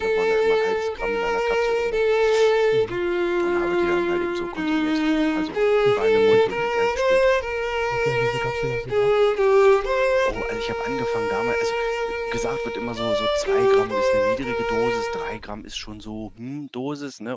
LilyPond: \new Staff \with { instrumentName = "violin" } { \time 4/4 \tempo 4 = 125 a'2 ais'2 | a'2 f'2~ | f'4. dis'2 gis'8~ | gis'8 a'4 ais'4 c''4 ais'8~ |
ais'2~ ais'8 gis'4 g'8~ | g'8 c''4 ais'2~ ais'8~ | ais'2. d''4 | g'4 c''4 ais'2 | }